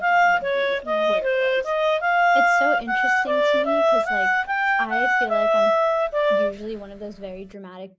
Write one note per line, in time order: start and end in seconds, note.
0.00 0.41 F5
0.41 0.82 C#5
0.85 1.22 D#5
1.22 1.63 C5
1.63 2.00 D#5
2.00 2.81 F5
2.86 3.26 F#5
3.26 3.64 D5
3.64 4.04 E5
4.04 4.45 F#5
4.46 4.86 G5
4.89 5.28 F#5
5.28 6.09 E5
6.12 6.52 D5